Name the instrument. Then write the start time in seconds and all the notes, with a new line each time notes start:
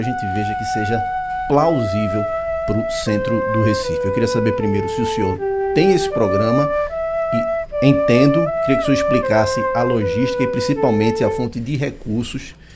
flute
0.00 F#5
1.54 E5
3.06 C5
3.83 B4
4.59 A4
5.37 G4
6.11 D5
6.88 E5
7.71 D5
8.45 E5
8.84 D5
9.22 C5
9.99 B4
10.74 A4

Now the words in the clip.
a gente veja que seja plausível para o centro do Recife. Eu queria saber primeiro se o senhor tem esse programa entendo, queria que o senhor explicasse a logística e principalmente a fonte de recursos